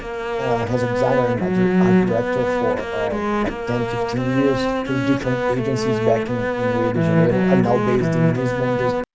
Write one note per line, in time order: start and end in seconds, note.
0.00 0.67 A#3
0.67 1.37 B3
1.40 2.08 F#3
2.08 2.77 B3
2.79 3.11 A#3
3.11 3.46 G#3
3.49 4.16 A#3
4.16 4.86 C4
4.86 5.20 C#4
5.23 5.57 B3
5.57 6.26 A3
6.26 6.95 B3
6.95 7.30 E3
7.30 7.64 F#3
7.64 7.99 G#3
8.01 8.35 E3
8.35 9.04 B3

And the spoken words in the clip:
uh, as a designer and art art director for uh, like 10, 15 years through different agencies back in, in Rio de Janeiro. I'm now based in Lisbon, just